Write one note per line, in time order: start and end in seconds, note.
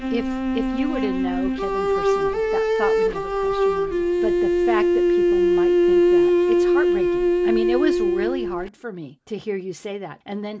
0.00 1.58 C4
1.58 2.33 G4
2.33 3.12 A4
3.13 3.90 G4
3.90 8.64 F4